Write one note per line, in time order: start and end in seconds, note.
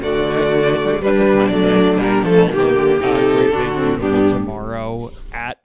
0.00 1.01 D3
0.00 1.00 A3
0.00 1.00 F#4
0.00 1.01 D5
1.00 1.50 G3
1.00 1.49 G3
1.00 2.53 D4
1.00 1.48 B4
1.48 1.98 F#3
1.48 2.01 A3
1.48 1.98 D5
1.98 2.23 G3
1.98 2.25 G3
1.98 2.24 A#4
2.23 2.48 F3
2.23 2.50 A3
2.23 2.49 A4
2.51 2.74 D#3
2.51 3.00 A#3
2.51 3.03 G4
2.51 3.53 G4
2.74 2.99 D3
3.00 3.50 C3
3.00 3.50 D#4
3.00 3.99 A4
3.50 4.00 D3
3.50 3.74 D4
3.50 3.99 F#4
3.74 3.99 C4
3.99 4.51 G2
3.99 4.50 B3
3.99 4.49 D4
3.99 4.49 G4